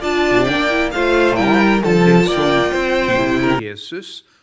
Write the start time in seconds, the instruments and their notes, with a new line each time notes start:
0.00 cello D4, viola F4, violin D5 A5
0.44 cello A#3, viola D4, violin G5
0.69 viola E4
0.91 cello A3, viola F4, violin C5 F5
1.35 cello G3, viola E4, violin A#4 G5
1.83 cello F3, viola F4, violin A4 A5
2.26 cello A#3, violin D5 G5
2.71 cello C4, violin C5
3.14 cello C3, viola E4
3.41 violin A#4